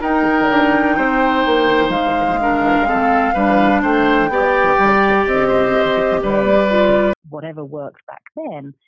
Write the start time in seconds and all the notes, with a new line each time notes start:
0.00 D#4 A#4 G5
0.50 D4
0.96 C4 C5
1.45 A#3
1.88 G#3 F5
2.40 D4 A#4
2.86 C4 A4
3.34 G3 D4 B4
3.82 A3 C5 G5
4.28 B3 G4 D5
4.78 G3
5.26 C4 D#5
5.47 C5
6.22 G3 B4 D5
6.69 F4